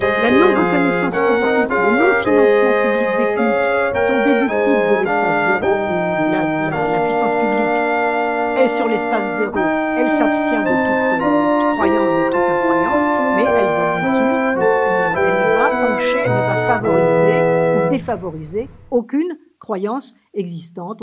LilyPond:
<<
  \new Staff \with { instrumentName = "trumpet" } { \time 4/4 \tempo 4 = 107 dis''4 f''4 fis''4 f''4 | dis''2 f''4 g''4 | gis''4 f''4 g''2 | f''1~ |
f''4 g''2 a''4 | ais''2 a''2 | g''2 a''4 g''4 | fis''8 e''8 fis''4 e''2 | }
  \new Staff \with { instrumentName = "horn" } { \time 4/4 c''2 ais'4 gis'8 ais'8 | c''2 cis''2 | c''4 ais'2.~ | ais'1~ |
ais'2. c''4 | d''4 c''2 d''4~ | d''4 c''2 b'4~ | b'4. a'8 gis'2 | }
  \new Staff \with { instrumentName = "trombone" } { \time 4/4 gis'2 cis'8 dis'8 f'8 g'8 | gis'2. ais'4 | dis'4 d'4 dis'2 | d'1~ |
d'4 dis'2. | f'4 g'4 f'2~ | f'4 e'4 fis'4 e'4~ | e'4 dis'4 b2 | }
  \new Staff \with { instrumentName = "tuba" } { \time 4/4 gis8 g8 f4 ais8 c'8 cis'4 | gis2 cis'4 ais4 | gis2 g8 f8 dis4 | ais1~ |
ais4 dis'4 d'4 c'4 | d'4 e'4 f'8 e'8 d'8 c'8 | ais4 c'4 a4 g8 a8 | b4 b,4 e2 | }
>>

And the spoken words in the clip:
La non-reconnaissance politique, le non-financement public des cultes sont déductibles de l'espace zéro. La, puissance publique est sur l'espace zéro, elle s'abstient de toute euh, croyance, de toute incroyance, mais elle va bien sûr, elle, ne, elle, ne, va pencher, elle ne va favoriser ou défavoriser aucune croyance existante,